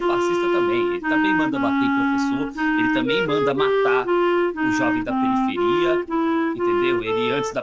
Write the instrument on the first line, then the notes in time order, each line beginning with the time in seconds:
clarinet
0.00 F4
1.01 D#4
1.51 C#4
2.55 D#4
3.05 A#4
3.27 G#4
3.55 G4
4.04 F4
4.53 D#4
5.06 C4
5.53 F4
6.07 E4
6.56 F4
7.02 A4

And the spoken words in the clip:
fascista também. Ele também manda bater em professor, ele também manda matar o jovem da periferia, entendeu? Ele, antes da